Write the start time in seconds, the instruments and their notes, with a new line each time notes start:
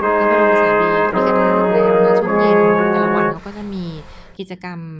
0.00 bassoon G#3, trombone D#4, trumpet G#4 C5
1.12 bassoon F#3, trombone C4, trumpet D#4 G#4
1.71 trombone A#3
2.21 bassoon F3, trombone G#3, trumpet G#4 C#5
2.79 trumpet F#4